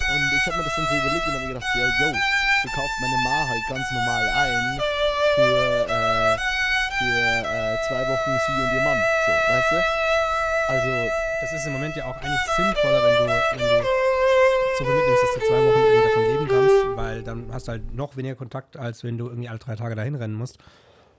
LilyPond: \new Staff \with { instrumentName = "violin" } { \time 4/4 \tempo 4 = 113 fis''4 e''2 fis''4 | g''4 a''2 fis''4~ | fis''4 d''2 e''4 | fis''4 g''4 e''2~ |
e''1~ | e''2. fis''8 e''8 | d''4 e''8 d''8 c''2 | b'4 a'2 g'4 | }